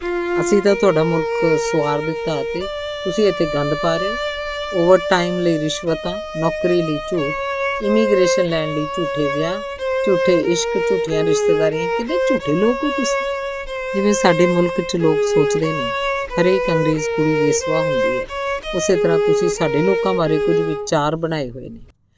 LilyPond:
\new Staff \with { instrumentName = "violin" } { \time 4/4 \tempo 4 = 92 f'4 ais'2. | d''1~ | d''4 dis''2 cis''4 | c''4 cis''2 c''4 |
ais'4 gis'4 ais'8 c''8 cis''4~ | cis''4 c''2 gis'4 | cis''4 b'4 ais'4 c''4 | cis''8 dis''8 gis'4 ais'4 gis'4 | }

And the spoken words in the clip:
ਅਸੀਂ ਤਾਂ ਤੁਹਾਡਾ ਮੁਲਕ ਸਵਾਰ ਦਿੱਤਾ ਤੇ ਤੁਸੀਂ ਇੱਥੇ ਗੰਦ ਪਾ ਰਹੇ ਹੋ। ਓਵਰ ਟਾਈਮ ਲਈ ਰਿਸ਼ਵਤਾਂ, ਨੌਕਰੀ ਲਈ ਝੂਠ ਇਮੀਗ੍ਰੇਸ਼ਨ ਲੈਣ ਲਈ ਝੂਠੇ ਵਿਆਹ, ਝੂਠੇ ਇਸ਼ਕ, ਝੂਠੀਆਂ ਰਿਸ਼ਤੇਦਾਰੀਆਂ। ਕਿੰਨੇ ਝੂਠੇ ਲੋਕ ਹੋ ਤੁਸੀਂ? ਜਿਵੇਂ ਸਾਡੇ ਮੁਲਕ 'ਚ ਲੋਕ ਸੋਚਦੇ ਨੇ, ਹਰੇਕ ਅੰਗਰੇਜ਼ ਕੁੜੀ ਵੇਸਵਾ ਹੁੰਦੀ ਹੈ। ਉਸੇ ਤਰ੍ਹਾਂ ਤੁਸੀਂ ਸਾਡੇ ਲੋਕਾਂ ਬਾਰੇ ਕੁਝ ਵਿਚਾਰ ਬਣਾਏ ਹੋਏ ਨੇ।